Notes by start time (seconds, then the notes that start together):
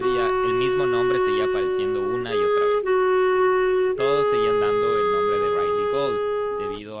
0.00 F#4
2.27 G#4
2.83 F#4
3.95 G#4